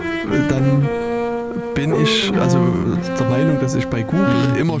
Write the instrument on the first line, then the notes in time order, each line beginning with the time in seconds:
double bass
0.00 E4
0.30 D4
0.59 C4
0.81 A#3
1.94 A3
2.20 G3
2.34 F3
3.01 C4
4.11 C#4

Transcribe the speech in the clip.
dann bin ich also der Meinung, dass ich bei Google mhm. immer mhm.